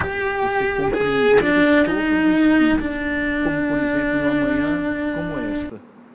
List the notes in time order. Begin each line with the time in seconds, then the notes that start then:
0.00 G4
0.93 G#4
1.40 D4
1.86 D#4
2.79 D4